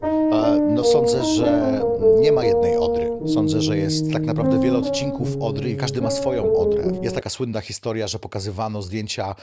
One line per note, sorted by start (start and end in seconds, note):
0.02 0.41 D#4
0.41 0.81 D4
0.81 1.18 A#3
1.18 1.38 D#4
1.42 1.61 D4
1.61 1.79 C4
1.79 1.99 A#3
2.00 2.40 A3
2.41 3.20 A#3
3.20 4.40 D#3
4.41 4.81 C4
4.81 5.18 C#4
5.18 5.98 C#3
6.00 6.40 C#4
6.41 6.58 A3
6.58 6.78 G#3
6.83 7.21 F#3